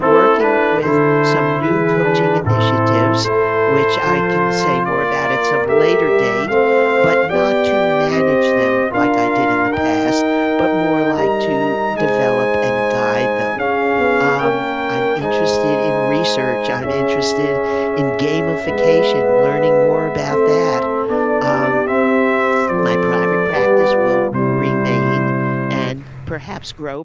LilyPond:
<<
  \new Staff \with { instrumentName = "trumpet" } { \time 4/4 \tempo 4 = 74 a'8 b'8 c''4 b'4 a'4 | c''2 d''4 e''4 | f''4 g''4 dis''4 f''4 | g''4.~ g''16 ais''4 gis''4~ gis''16~ |
gis''8. f''4 g''4 gis''4~ gis''16~ | gis''8. e''2.~ e''16~ | e''2 d''4 e''4 | d''2 c''2 | }
  \new Staff \with { instrumentName = "horn" } { \time 4/4 e'4 a'4 gis'4 e'4 | a'2 ais'2 | c''4 d''4 c''4 ais'4~ | ais'2~ ais'8. c''4~ c''16~ |
c''8. gis'4 ais'4 c''4~ c''16~ | c''8. gis'2~ gis'16 b'4~ | b'4 a'4. g'4. | a'4 g'8 f'8 e'2 | }
  \new Staff \with { instrumentName = "trombone" } { \time 4/4 c'8 d'8 e'4. d'8 c'4 | e'4 f'2 g'4 | c'4 g'2 f'4 | dis'1~ |
dis'8. cis'2 dis'4~ dis'16~ | dis'8. cis'2~ cis'16 b4~ | b4 c'4 d'4 c'4~ | c'4 b4 g2 | }
  \new Staff \with { instrumentName = "tuba" } { \time 4/4 a4 d4 e4 a,4 | a4 f4 ais4 a8 g8 | a4 b4 c'4 d'4 | dis'4.~ dis'16 g4 gis4~ gis16~ |
gis8. cis'8 b8 ais4 gis4~ gis16~ | gis8. cis'2~ cis'16 gis4~ | gis4 a4 b4 c'4 | f4 g4 c2 | }
>>